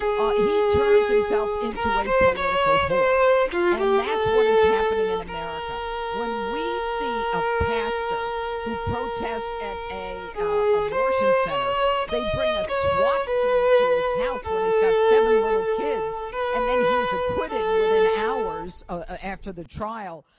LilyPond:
\new Staff \with { instrumentName = "violin" } { \time 4/4 \tempo 4 = 103 gis'2. ais'8 c''8 | cis''4 c''4 f'8 g'8 a'4~ | a'4 ais'2.~ | ais'1~ |
ais'4.~ ais'16 gis'4 c''4 cis''16~ | cis''8. dis''4 cis''4 b'4~ b'16~ | b'8. a'2.~ a'16 | b'2 a'2 | }